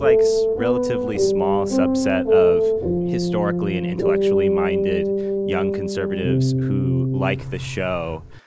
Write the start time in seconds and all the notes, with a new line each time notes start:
0.00 A3
0.57 B3
1.14 G3
1.70 C4
2.25 A3
2.84 F3
4.00 G3
6.23 C3